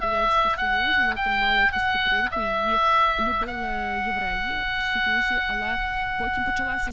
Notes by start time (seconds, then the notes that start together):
0.00 E5
0.57 F#5
1.16 G5
1.72 F#5
2.31 E5
3.47 F#5